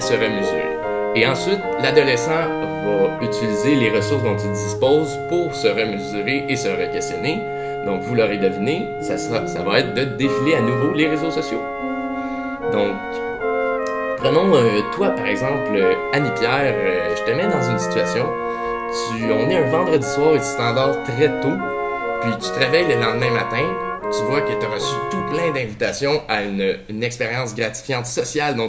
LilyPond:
<<
  \new Staff \with { instrumentName = "trumpet" } { \time 4/4 \tempo 4 = 75 dis''4 f''2 g''4 | c''2 f''2~ | f''1~ | f''8. dis''4 f''2 fis''16~ |
fis''8. f''8 dis''8 cis''4 dis''4 f''16~ | f''8. dis''4 f''8 dis''8 cis''4~ cis''16 | dis''4 f''4 fis''4 f''4 | dis''4 cis''4 c''4 cis''4 | }
  \new Staff \with { instrumentName = "horn" } { \time 4/4 g'4 c''8 gis'8 ais'2 | gis'1~ | gis'1~ | gis'2.~ gis'8. ais'16~ |
ais'8. c''4 ais'4. gis'8.~ | gis'16 ais'8 c''2~ c''16 ais'4 | gis'2 ais'4 gis'8 cis''8 | ais'2 gis'2 | }
  \new Staff \with { instrumentName = "trombone" } { \time 4/4 dis'2 d'4 dis'4~ | dis'2 cis'2~ | cis'1~ | cis'8. c'4 cis'2~ cis'16~ |
cis'8. c'4 f'4 dis'4 f'16~ | f'16 g'8 gis'4 a'4 f'4~ f'16 | dis'4 cis'4. dis'8 f'4 | fis'4 f'4 dis'4 f'4 | }
  \new Staff \with { instrumentName = "tuba" } { \time 4/4 c'8 ais8 gis8 f8 ais4 dis4 | gis4 gis,4 cis2~ | cis2.~ cis16 dis8 f16~ | f16 fis8 gis4 cis'4 c'4 ais16~ |
ais8. a4 ais4 c'4 cis'16~ | cis'8. gis4 f4 ais4~ ais16 | c'4 cis'4 ais8 c'8 cis'8 ais8 | fis8 gis8 ais8 fis8 gis4 cis4 | }
>>